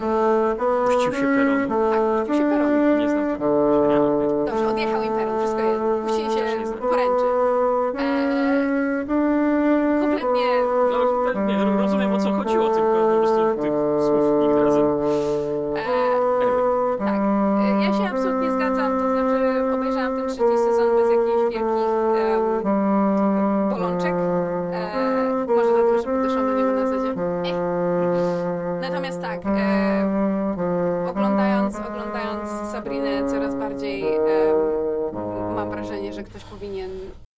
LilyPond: \new Staff \with { instrumentName = "bassoon" } { \time 4/4 \tempo 4 = 53 a8 b8 cis'8 a8 d'4 d4 | a2 b4 cis'4 | d'4 b4 g4 a4 | d2 b4 g4 |
c'2 ais4 a4 | g4 f4 c'8 ais8 c'4 | f2 g4 f8 g8 | gis4 cis4 dis4 gis,4 | }